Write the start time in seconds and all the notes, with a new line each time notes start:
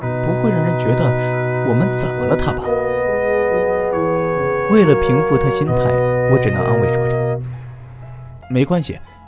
0.00 B2 D#4 F#4 B4
2.17 B3
2.62 A#3 B3 D#5
3.06 G#3 G#4
3.50 F#3
3.92 E3 C#5
4.36 C#3
4.79 F#3 A#3 F#4
5.65 B2 B3 D#5
6.53 A#3